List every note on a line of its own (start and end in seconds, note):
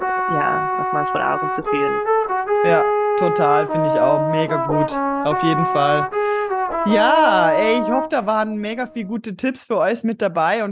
0.00 1.62 F#4
1.65 2.05 G#4
2.05 2.26 A4
2.28 2.46 F#4
2.46 3.68 G#4
3.68 4.48 D#4
4.48 4.68 E4
4.71 4.90 D#4
4.90 5.30 C#4
5.30 6.11 F#4
6.11 6.50 G#4
6.50 6.70 F#4
6.71 6.89 E4
6.89 8.11 D#4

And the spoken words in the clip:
ja, nochmal vor Augen zu führen. Ja, total, finde ich auch mega gut. Auf jeden Fall. Ja, ey, ich hoffe, da waren mega viel gute Tipps für euch mit dabei und